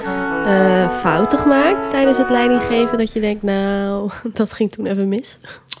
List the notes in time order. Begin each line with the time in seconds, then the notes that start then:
0.00 F#3 C#4 F#4 A4
0.28 E3
0.51 D3 B3
0.77 B2
1.01 E3 E4 G#4
1.28 D3
1.49 C#3 C#4 A4
2.01 D#3 B3 F#4
2.26 B2
2.49 E3 G#4
2.76 E4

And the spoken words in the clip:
eh, fouten gemaakt tijdens het leidinggeven? Dat je denkt, nou, dat ging toen even mis.